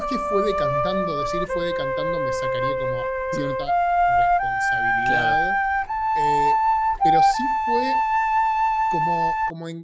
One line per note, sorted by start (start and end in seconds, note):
0.00 1.46 D5
1.48 3.66 C5
3.66 4.38 F5
4.38 5.85 G5
5.87 6.96 A5
6.99 7.32 G5
7.32 9.50 A5